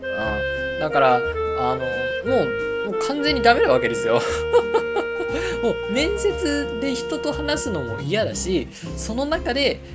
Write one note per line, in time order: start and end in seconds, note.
0.01 0.89 C5
0.89 1.34 A#4
1.34 1.78 A4
1.78 2.23 C5
2.24 2.90 A#4
2.90 3.12 A4
3.16 8.05 A#4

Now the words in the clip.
うん、だからあのもうもう完全にダメなわけですよ。もう面接で人と話すのも嫌だしその中で